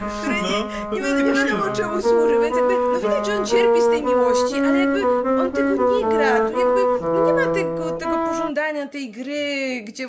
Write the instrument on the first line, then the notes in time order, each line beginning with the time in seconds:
bassoon
0.00 G#3
0.99 C#4
1.51 G#3
2.02 A#3
2.49 B3
3.02 G#3
3.48 A#3
4.02 B3
4.49 C#4
5.00 B3
5.23 C4
5.52 C#4
5.76 B3
6.00 A3
6.52 B3
6.99 E3
8.02 E4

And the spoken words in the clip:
które No, nie, no, nie, tylko nie wiadomo czemu służy, więc jakby, no widać, że on cierpi z tej miłości, ale jakby on tego nie gra, tu jakby, no nie ma tego, tego pożądania tej gry, gdzie